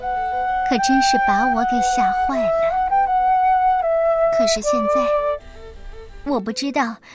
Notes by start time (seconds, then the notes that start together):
0.00 F#5
0.77 G5
1.54 F#5
2.32 E5
2.70 F#5
2.89 G5
3.06 F#5
3.82 E5
4.62 D5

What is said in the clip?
可真是把我给吓坏了。可是现在，我不知道